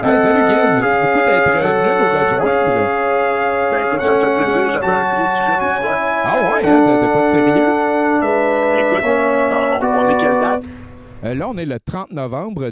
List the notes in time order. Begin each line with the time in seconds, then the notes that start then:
0.00 C4 A4 D#5
0.07 F#5
0.81 C#4 G#4 C#5 F5
1.60 F#3 A4 F#5
2.39 C#4 G#4
2.45 F5
3.99 A3 C#4 F#5
4.40 G#3
4.81 F#3 F#4 A5
5.60 C#4 G#5
5.82 E4
6.43 A4
6.62 D4 F#5
8.21 G#3 B4 E5
9.01 A#3 C#4 C#5
9.80 B3 F#4 B4 D5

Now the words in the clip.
Hey, salut Giz. Merci beaucoup d'être euh, venu nous rejoindre. Ben écoute, ça me fait plaisir. J'avais un gros sujet pour toi. Ah ouais, hein? De, de quoi de sérieux? Écoute, euh, on, on est quelle date? Euh, là, on est le 30 novembre.